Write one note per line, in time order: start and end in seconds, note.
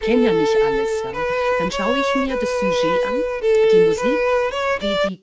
0.01 1.13 A4
1.13 1.70 B4
1.71 2.27 C#5
2.28 3.41 B4
3.41 3.97 A4
3.97 4.51 B4
4.51 4.79 C#5
4.80 5.09 D5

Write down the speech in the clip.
kenne ja nicht alles, ja. Dann schaue ich mir das Sujet an, die Musik, wie die